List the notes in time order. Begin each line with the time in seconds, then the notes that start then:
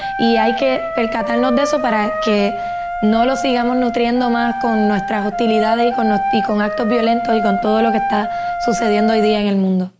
0.00 G5
0.58 E5
1.18 D5
1.76 D#5
2.37 F5
4.13 G5
5.31 F5
5.90 G5
6.48 D#5
7.05 F5
7.64 G5
8.21 F5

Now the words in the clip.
y hay que percatarnos de eso para que no lo sigamos nutriendo más con nuestras hostilidades y con, y con actos violentos y con todo lo que está sucediendo hoy día en el mundo.